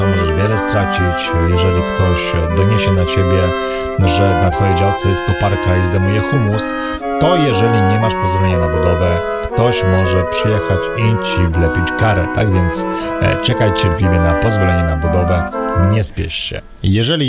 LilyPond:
<<
  \new Staff \with { instrumentName = "flute" } { \time 4/4 \tempo 4 = 120 d''2 e''2 | d''2 e''2 | f''4 g''4 gis''2~ | gis''2 f''4 fis''4 |
ais''4 dis''4 e''4 fis''8 e''8 | dis''4 cis''2 b'4~ | b'2 e''4 c''4 | d''4 e''4 d''4 c''4 | }
  \new Staff \with { instrumentName = "oboe" } { \time 4/4 b'8 a'8 g'2 c''4~ | c''4 b'4 c''2 | b'4 c''2. | cis''4 dis''4 cis''2~ |
cis''4 b'2 cis''4~ | cis''8 b'4. ais'4 fis'4~ | fis'4 gis'8 a'8 b'4 a'4 | g'2~ g'8 f'8 e'4 | }
  \new Staff \with { instrumentName = "clarinet" } { \time 4/4 g'4 d'8 b8 c'8 e'8 a'4~ | a'4 g'2. | f'4 g'4 f'2~ | f'4 dis'4 gis'4 cis'4 |
fis'2 gis'4 fis'4~ | fis'8 gis'16 a'16 gis'4 fis'8 e'8 dis'4~ | dis'4 e'2. | d'4 c'4 b4 c'8 e'8 | }
  \new Staff \with { instrumentName = "bassoon" } { \time 4/4 g8 a8 b8 g8 c'8 b8 a8 g8 | f4 g4 c'2 | d'4 e'4 f'4 dis'4 | cis'4 c'4 cis'4 ais4 |
fis4 b8 ais8 gis4 ais4 | b4 e4 fis4 b,4~ | b,4 e8 fis8 gis4 a4 | b4 c'4 g4 a8 g8 | }
>>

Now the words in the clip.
a możesz wiele stracić, jeżeli ktoś doniesie na Ciebie, że na Twojej działce jest koparka i zdemuje humus, to jeżeli nie masz pozwolenia na budowę, ktoś może przyjechać i ci wlepić karę. Tak więc e, czekaj cierpliwie na pozwolenie na budowę, nie spiesz się. Jeżeli